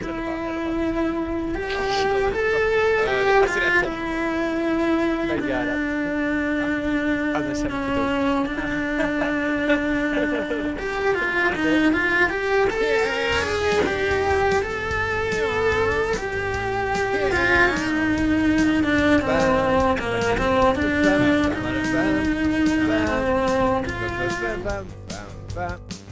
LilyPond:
\new Staff \with { instrumentName = "cello" } { \time 4/4 \tempo 4 = 78 e'2 g'4 a'4 | g'8 f'8 e'2 d'4~ | d'2 cis'4 d'4~ | d'2 g'8 f'8 dis'8 f'8 |
g'8 a'8 ais'8 gis'8 g'4 a'4~ | a'4 g'4. f'8 dis'4~ | dis'8 d'8 c'4 ais8 c'8 d'4 | dis'2 c'4 f'4 | }